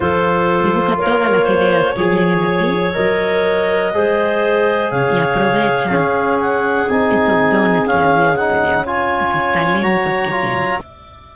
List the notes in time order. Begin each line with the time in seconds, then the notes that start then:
0.00 F3 F4 A4 C5
0.96 A#3 A#4 C#5
1.44 C5
1.95 F3 G#4 C#5
2.93 F#3 A#4 D#5
3.93 G#3 G#4 C5
4.90 C#3 C#5 F5
5.89 C#4 G#4
6.40 F#5
6.89 C4 D#4 G#5
7.86 C#4 F5
8.35 D#4 F#5
8.84 F4 C#5 G#5
9.81 F#3 F#4 A#5
10.31 F4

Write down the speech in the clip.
Dibuja todas las ideas que lleguen a ti y aprovecha esos dones que Dios te dio esos talentos que tienes.